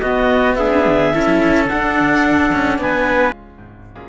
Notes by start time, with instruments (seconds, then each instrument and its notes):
0.00 cello B3, viola B3, trumpet F#4, clarinet D#5
0.54 viola D4, trumpet G#4, clarinet E5
1.13 cello C#4, viola E4, trumpet A4
1.67 viola D4, cello D4, clarinet F#5
2.52 cello C#4
2.78 cello B3, trumpet B4, clarinet G#5